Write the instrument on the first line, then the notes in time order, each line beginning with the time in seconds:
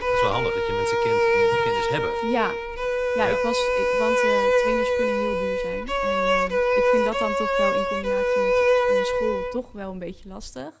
violin
0.00 B4
0.31 A#4
2.76 B4
5.87 C#5
6.49 B4
7.11 C#5
8.03 B4